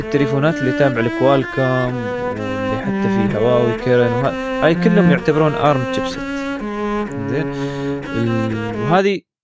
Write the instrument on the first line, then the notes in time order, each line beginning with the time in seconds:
cello
0.01 A3
0.49 D4
0.95 E4
1.41 F4
1.89 B3
2.37 C4
2.83 G3
3.32 A3
3.79 B3
4.25 C4
4.74 F3
5.18 A#3
5.66 C4
6.14 C#4
6.59 G#3
7.08 C#3
8.06 C#4
8.26 C4
8.53 A#3
8.74 G#3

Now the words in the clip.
التليفونات اللي تابع لكوالكوم واللي حتى في هواوي Kirin وهذا هاي كلهم يعتبرون ARM chipset زين. وهذه